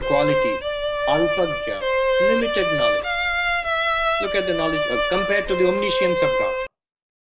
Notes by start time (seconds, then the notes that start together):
0.01 C5
0.61 D5
1.80 C5
2.41 D5
3.03 F5
3.64 E5
4.24 D5
5.47 C5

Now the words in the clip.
qualities alpagya, limited knowledge, Look at the knowledge uh, compared to the omniscience of God.